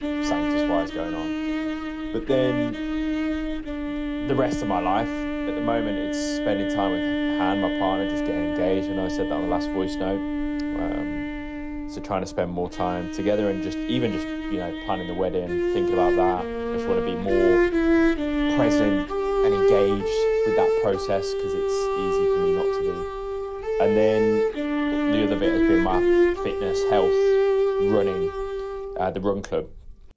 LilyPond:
\new Staff \with { instrumentName = "viola" } { \time 4/4 \tempo 4 = 66 d'4 dis'4. d'8 dis'4 | d'1~ | d'1~ | d'2 dis'2~ |
dis'4 f'4 ais4 f'8 e'8 | d'4 g'4 a'4 g'4~ | g'2 a'4 d'4 | e'8 f'8 g'2. | }